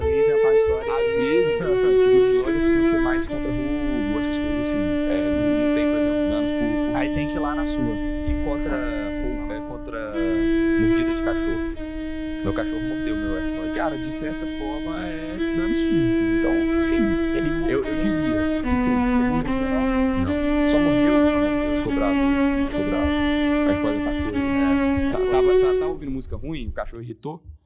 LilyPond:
\new Staff \with { instrumentName = "viola" } { \time 4/4 \tempo 4 = 74 a'4 ais'4 fis'4 e'4 | d'1~ | d'1~ | d'8 e'2 dis'4.~ |
dis'2. e'4~ | e'2 dis'4 b4 | c'4 d'2 cis'4 | d'2 cis'4 fis'4 | }